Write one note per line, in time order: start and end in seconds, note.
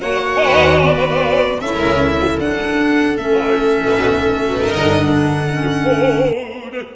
0.00 0.81 A#3
0.00 1.59 F#4
0.00 0.80 C#5
0.00 0.79 F#5
0.80 1.60 B3
0.80 1.59 B4
0.80 1.60 D5
1.60 2.39 C#4
1.60 2.42 E4
1.60 6.33 A4
1.60 2.39 E5
2.39 3.18 D4
2.39 3.17 F#5
3.17 4.76 A3
3.17 4.76 C#4
3.17 4.75 E5
4.76 6.33 D3
4.76 5.52 D4
4.76 6.33 F#5
5.52 6.31 C#4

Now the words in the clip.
the covenant whom ye delight in. Behold,